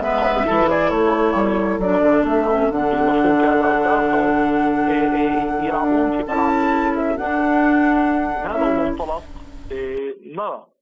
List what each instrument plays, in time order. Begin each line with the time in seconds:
0.00 bassoon G#3, clarinet B3, oboe B4, flute E5
0.46 bassoon E3, clarinet E4, oboe A4
0.69 oboe G#4, flute D5
0.90 bassoon A3, oboe A4, flute C#5
1.34 bassoon G3
1.78 bassoon F#3, clarinet D4, flute D5
2.02 bassoon D3
2.24 bassoon A3, flute E5
2.48 clarinet C#4
2.70 bassoon D3, clarinet D4, flute F#5
5.81 bassoon D4
6.26 bassoon C#4, clarinet E4, flute A5
6.95 flute E5
7.17 clarinet D4, bassoon D4, flute F#5
8.49 bassoon C#4, clarinet E4, flute E5